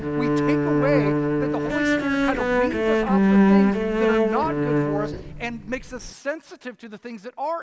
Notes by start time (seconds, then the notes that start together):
0.00 D3
1.70 D4
2.00 C#4
2.36 B3
2.72 A3
3.08 G3
3.73 A3
4.44 D3